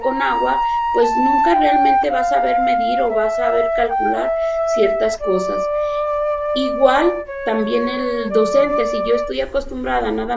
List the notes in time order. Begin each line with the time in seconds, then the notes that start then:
0.00 A#5
1.02 A5
1.52 G5
2.08 F5
3.09 E5
3.89 G5
4.14 E5
5.19 D5
7.26 C#5
8.29 D5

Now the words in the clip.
con agua, pues nunca realmente va a saber medir o va a saber calcular ciertas cosas. Igual también el docente, si yo estoy acostumbrada nada